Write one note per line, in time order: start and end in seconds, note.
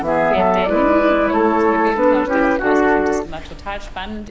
0.00 0.32 E3
0.00 0.66 B3
0.00 0.64 E5
0.06 0.36 G#4
0.35 0.67 F#3
0.35 0.69 A4
0.64 1.31 G#3
0.64 1.95 E4
0.64 1.33 B4
0.64 1.28 D5
1.28 1.94 A3
1.28 2.28 A4
1.28 1.92 C#5
1.94 2.24 B3
1.94 2.27 D4
1.94 2.62 B4
2.24 2.56 C#4
2.24 2.58 E4
2.24 2.58 G4
2.58 3.26 D4
2.58 3.23 F#4
2.58 3.28 A4